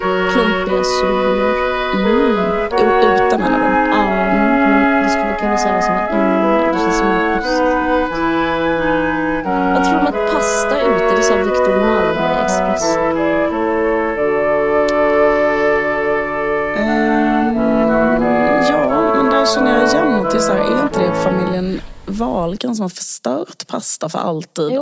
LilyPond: <<
  \new Staff \with { instrumentName = "flute" } { \time 4/4 \tempo 4 = 89 cis''4 dis''2~ dis''8 e''8 | fis''4 gis''4 e''2 | dis''4 e''4 fis''2 | gis''2 fis''4 e''4~ |
e''4 dis''4 e''4. d''8 | cis''4 d''2.~ | d''4 fis''4 e''4 d''4 | cis''4 b'2 a'4 | }
  \new Staff \with { instrumentName = "oboe" } { \time 4/4 ais'4 b'2. | cis''4 gis'2.~ | gis'2 cis''4 b'4~ | b'2 ais'4 b'4 |
cis''4 b'2 a'8 gis'8 | a'1~ | a'2~ a'8 fis'8 gis'4 | e'4 fis'4 e'8 d'8 cis'4 | }
  \new Staff \with { instrumentName = "clarinet" } { \time 4/4 fis'2. gis'4 | fis'4 dis'4 cis'2 | b4 e'2 dis'4 | e'4 dis'4 cis'4 gis'4 |
fis'2 b4 e'4~ | e'4 fis'2.~ | fis'4 d'4 cis'8 a8 b4 | a2 gis4 e4 | }
  \new Staff \with { instrumentName = "bassoon" } { \time 4/4 fis4 b2 ais8 gis8 | ais4 c'4 cis'2 | gis4 cis'8 b8 a4 b4 | e2 fis4 gis4 |
ais4 b8 a8 gis8 fis8 e4 | a4 d2.~ | d2 e2 | a4 d4 e4 a,4 | }
>>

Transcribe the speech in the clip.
Klumpiga sulor. Mm. Utan menar du? Ja, men det skulle vara kul att säga vad som var inne. Det känns ju mer positivt. Vad tror du om att pasta är ute? Det sa Victor Malm i Expressen. Ehm, ja, men där känner jag igen att det är så här, är inte det familjen Wahlgren som har förstört pasta för alltid Jo.